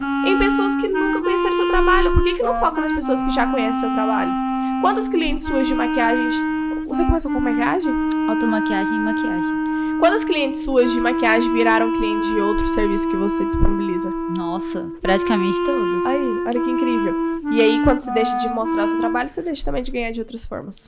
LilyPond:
\new Staff \with { instrumentName = "clarinet" } { \time 4/4 \tempo 4 = 100 cis'4. dis'8 f'2 | ais8 dis'8 c'2.~ | c'4 dis'2~ dis'8 c'8 | d'4 dis'2.~ |
dis'2 e'2~ | e'1~ | e'4 f'2~ f'8 e'8~ | e'4 d'4 b4 e'4 | }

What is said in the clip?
em pessoas que nunca conheceram seu trabalho. Por que, que não foca nas pessoas que já conhecem seu trabalho? Quantas clientes suas de maquiagem. Você começou com maquiagem? Automaquiagem e maquiagem. Quantas clientes suas de maquiagem viraram clientes de outro serviço que você disponibiliza? Nossa, praticamente todas. Aí, olha que incrível. E aí, quando você deixa de mostrar o seu trabalho, você deixa também de ganhar de outras formas.